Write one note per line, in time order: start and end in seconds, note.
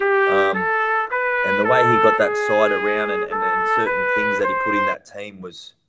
0.00 0.54 G4
0.54 1.09 A4
1.10 1.64 B4
1.64 2.19 A4
2.19 3.29 G#4
3.31 3.85 A4
3.85 4.40 B4
4.43 4.94 C5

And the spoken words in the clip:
um, and the way he got that side around and, and and certain things that he put in that team was